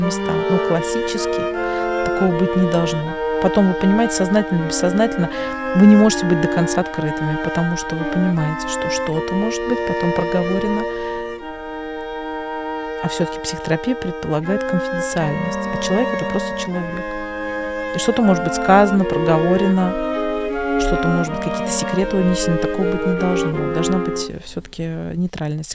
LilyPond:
<<
  \new Staff \with { instrumentName = "clarinet" } { \time 4/4 \tempo 4 = 79 d''4. dis''8 f''4 d''4 | g''2. gis''4~ | gis''4 g''2 a''4 | ais''2. g''4~ |
g''2. gis''4 | ais''2 gis''2 | f''4 cis''4 dis''4 f''4 | dis''8 cis''8 c''4 ais'4 gis'4 | }
  \new Staff \with { instrumentName = "violin" } { \time 4/4 ais'2 c''4 ais'4~ | ais'2. c''4 | ais'2. c''4 | d''2. ais'4~ |
ais'2. c''4 | cis''2 c''2~ | c''4 ais'4. gis'4. | ais'4. gis'4 g'8 f'4 | }
  \new Staff \with { instrumentName = "viola" } { \time 4/4 g'4 f'2. | dis'1 | f'4 dis'2. | f'2. dis'4~ |
dis'1 | ais2 dis'2 | c'4 f'4 dis'4 cis'8 c'8 | ais4 dis'4. cis'8 c'4 | }
  \new Staff \with { instrumentName = "bassoon" } { \time 4/4 g8 a8 ais4 a4 ais4 | dis4 dis'4 cis'4 c'4 | d'4 dis'4. d'8 c'4 | ais2. dis'4~ |
dis'2. c'4 | g2 gis2 | a4 ais4 c'4 cis'4 | g4 gis4 dis4 f4 | }
>>